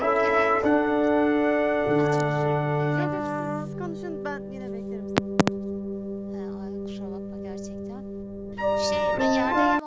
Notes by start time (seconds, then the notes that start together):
0.00 C#4 E4 A4 E5
0.62 D4 F#5
1.86 D3
3.05 G3 B4 D5
3.66 G4
8.57 D5 A#5
9.16 C4 D#5 A5
9.49 D4 F4 F5